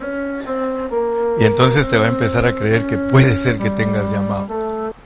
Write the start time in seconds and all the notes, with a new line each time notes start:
0.00 C#4
0.45 C4
0.90 A#3
1.79 C4
2.69 C#4
3.57 G3
4.47 A3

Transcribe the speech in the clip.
Y entonces te va a empezar a creer que puede ser que tengas llamado.